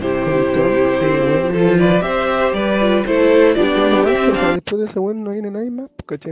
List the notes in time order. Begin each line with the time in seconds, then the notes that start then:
0.00 C3 E4 G4 C5
1.00 C4
1.52 F3 F4 A4
1.78 B4 D5
2.00 C4 G4 C5 E5
2.52 G3 B4 D5
2.80 F4
3.06 A3 E4 A4 C5
3.54 B3 D4 G4 D5
4.06 C4 E5
4.34 D4 F5